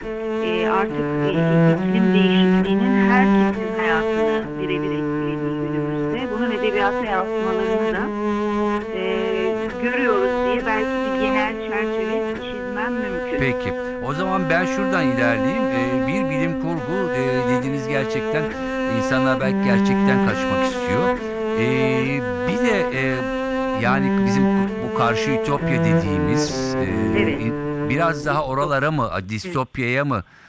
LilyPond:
\new Staff \with { instrumentName = "cello" } { \time 4/4 \tempo 4 = 68 a4 d8 e8 fis4 g4 | a4 d2 b4 | a4 gis4 a4 b4 | c'4 a4 b2 |
c'2. b4 | a4 c'4 g4 c'8 b8 | a4 b4 c'4 g4 | a4 e8 d8 c8 a,8 d4 | }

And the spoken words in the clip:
e, artık e, e, iklim değişikliğinin herkesin hayatını birebir etkilediği günümüzde bunun edebiyata yansımalarını da e, görüyoruz diye belki bir genel çerçeve çizmem mümkün. Peki. O zaman ben şuradan ilerleyeyim. Ee, bir bilim kurgu e, dediğiniz gerçekten insanlar belki gerçekten kaçmak istiyor. Ee, bir de e, yani bizim bu karşı ütopya dediğimiz e, Evet. Biraz daha oralara mı distopyaya mı